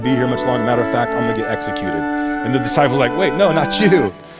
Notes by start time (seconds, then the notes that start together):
0.00 A3 C#4 A4 E5
0.32 B3 D4
0.66 C#4 E4
1.01 A3 C#4
1.36 D4 F#5
2.38 C#4
2.71 B3 B4
3.06 A3
3.40 G3 E4 G5
3.72 D4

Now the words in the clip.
be here much longer. Matter of fact, I'm going to get executed. And the disciples like, Wait, no, not you.